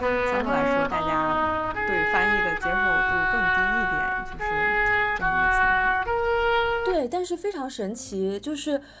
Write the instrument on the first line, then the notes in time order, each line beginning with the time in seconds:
oboe
0.00 B3
0.44 C#4
0.91 D#4
1.74 G#4
2.60 F#4
4.39 G#4
5.20 F#4
6.06 A#4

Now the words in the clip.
相对来说大家对翻译的接受度更低一点，就是这样一个情况。对，但是非常神奇，就是